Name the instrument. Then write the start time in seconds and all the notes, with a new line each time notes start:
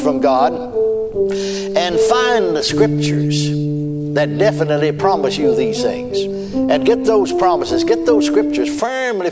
tuba
0.00 C4
0.37 B3
0.72 A3
1.13 G3
1.91 A3
2.69 D3
4.98 G3
5.40 A3
5.74 B3
6.10 G3
6.52 C4
7.28 F4
7.69 E4
8.06 D4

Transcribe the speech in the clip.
from God and find the scriptures that definitely promise you these things. And get those promises, get those scriptures firmly